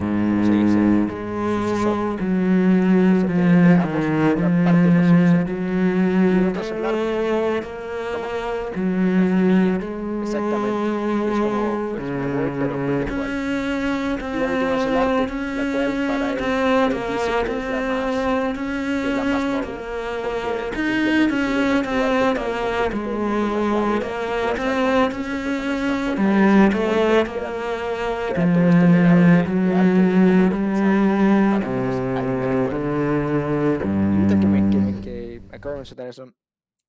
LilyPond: \new Staff \with { instrumentName = "cello" } { \time 4/4 \tempo 4 = 55 gis,4 gis4 fis4 f8 dis8 | f4 fis4 a4 ais4 | fis4 gis2 cis4 | cis'4 c'4 cis'4 c'8 ais8 |
c'4 cis'4 ais4 dis'8 cis'8 | c'8 ais8 gis4 ais8 c'8 cis'4 | g8 a8 ais4 f4 fis4 | g4 c4 d4 g,4 | }